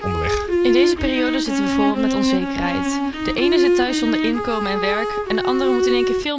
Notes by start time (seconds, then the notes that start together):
0.00 G#4
0.48 F4
0.97 D#4
1.46 C#4
1.93 C4
2.39 C#4
3.13 D#4
3.38 F4
3.87 D#4
4.34 G#4
5.26 F#4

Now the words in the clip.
onderweg. In deze periode zitten we vol met onzekerheid. De ene zit thuis zonder inkomen en werk... en de andere moet in één keer veel